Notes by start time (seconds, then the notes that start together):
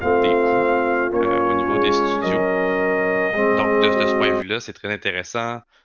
0.00 A3 C4 F4 F5
1.10 A#3 C#4 C#5
1.69 G#3
2.21 F#3 A#4 D#5
3.33 G#3 C4 G#4
3.91 F#4